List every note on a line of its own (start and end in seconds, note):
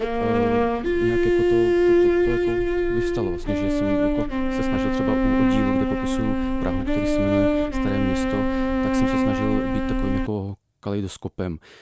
0.00 0.84 A#3
0.84 3.41 F4
3.46 4.29 D4
4.29 6.86 C4
6.86 7.71 D4
7.71 10.27 C4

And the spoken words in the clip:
uh, nějak jako to, to, to, to jako vyvstalo vlastně, že jsem jako se snažil třeba u oddílu, kde popisuju Prahu, který se jmenuje Staré město, tak jsem se snažil být takovým jako kaleidoskopem.